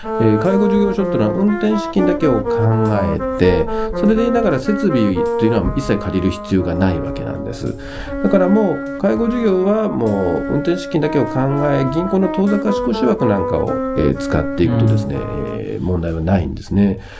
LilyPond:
\new Staff \with { instrumentName = "bassoon" } { \time 4/4 \tempo 4 = 123 a4 ais4 f4 f'8 e'8 | d'8 c'8 ais8 a8 g8 c'8 ais8 a8 | f8 c'4 cis'8 c'8 ais4 gis8~ | gis4. cis2~ cis8~ |
cis8 cis'2 gis4.~ | gis8 cis'2 dis'4 e'8~ | e'4 dis'8 cis'8 b8 a8 b4 | c'4 cis'4 cis4 gis4 | }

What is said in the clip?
えー介護事業所っていうのは運転資金だけを考えて、それで言いながら設備というのは一切借りる必要がないわけなんです。だからもう、介護事業はもう運転資金だけを考え、銀行の当座貸越枠なんかを、えー使っていくとですね、えー問題はないんですね。